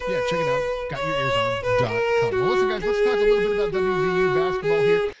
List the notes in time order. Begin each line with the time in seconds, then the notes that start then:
0.00 B4
0.94 C#5
1.63 B4
1.88 A#4
2.31 F#4
2.81 G#4
3.72 F#4
4.62 G#4